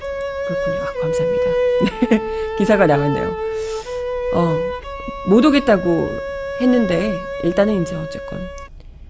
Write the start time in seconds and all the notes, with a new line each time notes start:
0.00 C#5
0.94 B4
1.90 A4
3.84 B4
4.83 C#5